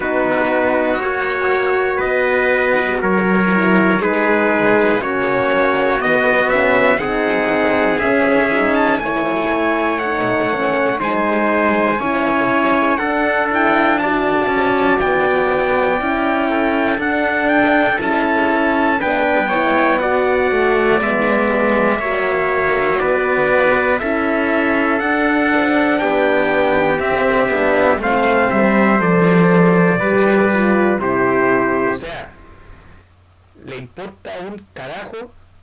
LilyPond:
<<
  \new Staff \with { instrumentName = "trumpet" } { \time 4/4 \tempo 4 = 60 b'4 cis''4 dis''4 cis''4 | b'4 cis''4 dis''8 e''8 fis''4 | e''8. a''16 gis''4 fis''4 gis''4~ | gis''4 fis''8 g''8 a''4 g''4~ |
g''4 fis''8 g''8 a''4 g''4 | fis''4 e''2 d''4 | e''4 fis''4 g''4 e''4 | f''8 e''8 d''2 c''4 | }
  \new Staff \with { instrumentName = "trumpet" } { \time 4/4 fis'2 b'4 ais'4 | gis'4 fis'2 gis'4~ | gis'4 cis''2 c''4 | cis''4 a'4 d''2~ |
d''8 a'2~ a'8 b'8 cis''8 | d''2 cis''4 b'4 | a'2 g'2 | c''2 b'4 g'4 | }
  \new Staff \with { instrumentName = "horn" } { \time 4/4 dis'4 fis'2~ fis'8 e'8 | dis'4 cis'4 b8 cis'8 dis'4 | cis'8 dis'8 e'4 dis'8 cis'8 dis'4 | e'4 d'8 e'8 fis'2 |
e'4 d'4 e'4 d'8 e'8 | fis'4 b4 fis'2 | e'4 d'2 c'8 d'8 | c'4 a'4 g'8 f'8 e'4 | }
  \new Staff \with { instrumentName = "cello" } { \time 4/4 b4 ais4 b4 fis4 | gis4 ais4 b4 c'4 | cis'4 a2 gis4 | cis'4 d'4. cis'8 b4 |
cis'4 d'4 cis'4 b4~ | b8 a8 gis4 ais4 b4 | cis'4 d'4 b4 c'8 b8 | a8 g8 f4 g4 c4 | }
>>